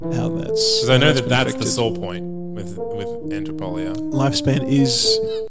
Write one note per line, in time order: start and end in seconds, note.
0.00 0.45 E3
0.45 0.91 A3
0.91 1.36 B3
1.37 1.83 C4
1.84 2.76 F3
2.77 3.21 A#3
3.21 3.66 D#3
3.66 4.11 D#4
4.11 4.56 D4
4.56 4.77 C4
4.77 5.00 A#3
5.02 5.48 A3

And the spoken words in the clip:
how that's. Because I know that that's the affected. sore point with with Andropolia. lifespan is